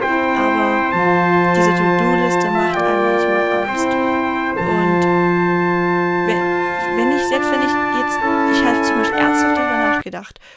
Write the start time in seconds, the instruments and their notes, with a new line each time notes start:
0.00 double bass C4, saxophone E4, trumpet C5 G5
0.91 double bass F3, saxophone F4, trumpet A5
2.53 trumpet E5
2.72 double bass A#3, trumpet D5 G5
3.66 double bass C4, saxophone E4, trumpet C5
4.56 double bass F3, saxophone F4, trumpet A5
6.40 double bass F4
7.31 double bass D4, trumpet D5
8.19 double bass C#4, saxophone E4, trumpet A4
8.64 trumpet G#5
9.11 double bass D4, saxophone D4, trumpet F#5
9.56 trumpet D5